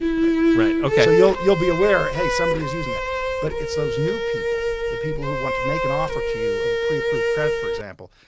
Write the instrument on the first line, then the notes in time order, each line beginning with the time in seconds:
viola
0.00 E4
0.87 A4
1.34 C5
2.13 B4
2.60 C5
3.50 A#4
5.22 C5
6.09 A#4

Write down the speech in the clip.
right? right, okay. So you'll you'll be aware, hey, somebody is using that. But it's those new people, the people who want to make an offer to you of a pre-approved credit, for example,